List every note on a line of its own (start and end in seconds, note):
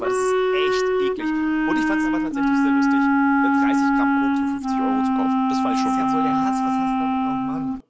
0.00 1.15 F#4
1.16 2.31 D#4
2.31 4.60 C#4
4.60 7.78 C4